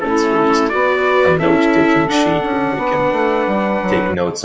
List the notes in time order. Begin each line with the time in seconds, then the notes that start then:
0.00 A3 C#4 E4 A4
0.68 B3 F#4 B4 D5
1.36 C#4 E4 A4 E5
2.08 D4 F#5
2.43 C#4
2.77 B3 B4
3.11 A3
3.47 G3
3.81 F#3